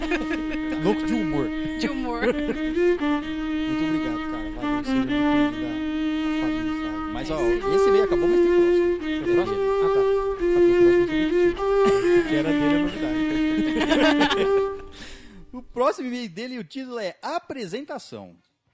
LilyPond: \new Staff \with { instrumentName = "viola" } { \time 4/4 \tempo 4 = 130 dis'1~ | dis'4 d'8 dis'8 f'8 d'8 dis'4~ | dis'2 d'8 c'8 d'4 | dis'1 |
f'8 g'4 f'2 dis'8 | f'8 g'2 f'4. | dis'8 f'8 g'4 f'8 dis'8 d'4 | dis'2 d'4 g'4 | }